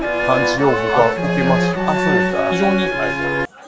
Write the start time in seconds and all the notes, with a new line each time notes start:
0.00 B3 F4 D5 G#5
0.58 A3 A4 C#5 F#5
1.16 F3 G#4 G#5
1.75 F#3 F#4 A5
2.31 C#4 G#5
2.90 C#3 F4
3.20 B4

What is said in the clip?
感じを僕は受けましたあ、そうですか。非常にありがとうございます。